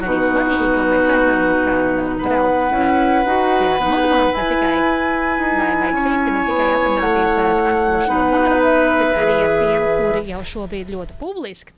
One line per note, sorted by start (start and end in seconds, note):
0.00 2.19 B2
0.00 2.71 D#4
0.00 2.14 F#4
0.00 2.19 B4
2.18 2.71 B3
2.18 5.93 B4
2.18 4.33 F#5
2.71 3.24 C#4
2.71 3.24 E4
3.25 3.77 D#4
3.25 3.79 F#4
3.77 4.31 B3
3.77 4.33 D#4
4.31 5.38 E4
4.31 8.06 E4
4.31 7.00 G#5
5.38 5.92 D#4
5.92 6.45 C#4
5.92 8.08 C#5
6.48 7.00 B3
7.00 8.07 A3
7.00 8.60 F#5
8.06 9.14 B3
8.06 9.14 D#4
8.06 10.22 B4
8.62 10.23 E5
9.15 10.22 E3
9.15 10.22 G#4